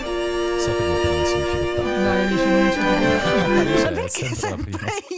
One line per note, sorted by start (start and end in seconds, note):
0.00 1.81 A#3
0.00 2.30 F4
0.00 2.27 D5
0.00 1.84 A#5
1.81 2.27 B3
1.81 3.87 G5
2.29 2.75 C4
2.29 2.75 E4
2.29 2.75 C5
2.75 2.99 B3
2.75 3.20 D4
2.75 2.98 B4
2.98 3.21 A3
2.98 3.18 C5
3.18 3.45 B3
3.18 3.44 G4
3.18 3.41 D5
3.41 3.64 G3
3.41 3.67 F4
3.41 3.63 B4
3.64 3.87 A3
3.64 3.87 E4
3.64 3.87 C5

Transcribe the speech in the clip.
So che vi ho appena messo in difficoltà. Dai, Alice, comincia tu di Alice è sempre, sempre la prima.